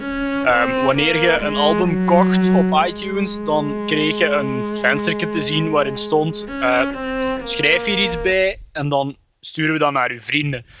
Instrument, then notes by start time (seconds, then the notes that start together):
cello
0.00 C#4
0.50 C4
0.93 A#3
1.40 G#3
1.85 F#3
2.78 G#3
6.47 C#4
6.94 C4
7.40 A#3